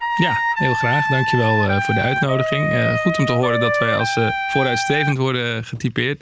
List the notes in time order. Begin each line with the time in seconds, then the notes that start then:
0.00 A#5
0.55 A5
1.68 G5
2.27 D#5
3.42 D5
3.99 G5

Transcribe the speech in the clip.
Ja, heel graag. Dankjewel uh, voor de uitnodiging. Goed om te horen dat wij als vooruitstrevend worden getypeerd.